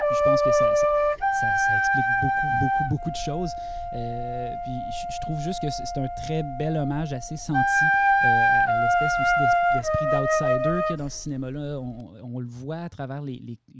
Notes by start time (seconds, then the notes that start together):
0.00 D5
1.20 G5
2.91 F5
7.52 G5
8.66 F5
9.82 D#5